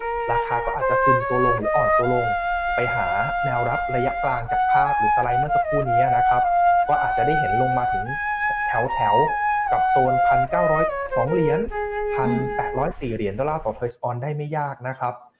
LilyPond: \new Staff \with { instrumentName = "flute" } { \time 4/4 \tempo 4 = 149 ais'2 c''4 cis''4 | dis''4 f''2.~ | f''2. fis''4 | gis''4 fis''8 f''8 dis''8 f''8 fis''4 |
f''4 fis''2. | gis''2 ais''4 gis''4 | fis''4 f''4 dis''4 cis''8 c''8 | ais'4 gis'2. | }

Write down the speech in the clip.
ราคาก็อาจจะซึมตัวลงหรืออ่อนตัวลงไปหาแนวรับระยะกลางจากภาพหรือสไลด์เมื่อสักครู่นี้นะครับก็อาจจะได้เห็นลงมาถึงแถวแถวกับโซนพันเก้าร้อยสองเหรียญพันแปดร้อยสี่เหรียญดอลลาร์ต่อทอยส์ออนได้ไม่ยากนะครับ